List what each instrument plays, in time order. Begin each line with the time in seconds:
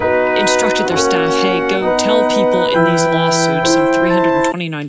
0.00 tuba B3, trombone D#4, horn F#4, trumpet B4
0.89 tuba A#3, trombone C#4, trumpet F#5
1.80 tuba B3, trombone D#4, horn B4
2.72 tuba E3, trombone E4, trumpet G5
3.62 tuba E4, horn C5
4.09 trumpet A5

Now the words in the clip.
instructed their staff hey, go tell people in these lawsuits, some 329